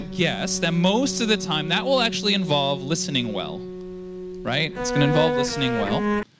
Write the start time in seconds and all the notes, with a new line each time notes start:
0.00 F#3
4.75 B3
5.48 A#3
5.89 G#3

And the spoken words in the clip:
guess that most of the time that will actually involve listening well, right? It's going to involve listening well.